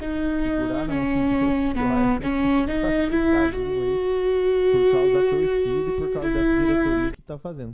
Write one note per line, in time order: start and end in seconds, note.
0.00 0.88 D#4
0.88 1.75 C#4
1.75 2.20 B3
2.22 2.67 C#4
2.67 3.10 D#4
3.10 3.52 E4
3.52 6.21 F#4
6.21 7.11 E4